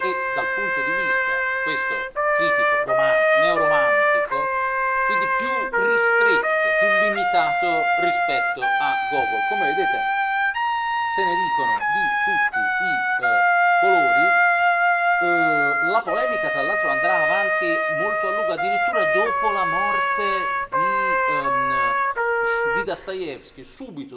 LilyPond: \new Staff \with { instrumentName = "trumpet" } { \time 4/4 \tempo 4 = 84 c''2. d''4 | dis''4 d''4 c''2 | ais'4 dis''4 f''2 | g''2~ g''8. ais''4~ ais''16~ |
ais''8 gis''4 fis''4 f''4.~ | f''2~ f''8 dis''4.~ | dis''2 f''8 dis''8 cis''4~ | cis''4 c''4 cis''4 ais'4 | }